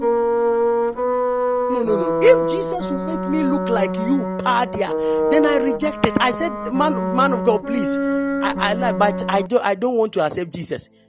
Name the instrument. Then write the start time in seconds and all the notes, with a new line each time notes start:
bassoon
0.00 A#3
0.94 B3
1.84 E3
2.78 F#3
4.86 D#3
5.80 G#3
6.73 F#3
7.62 C#4
8.54 F#3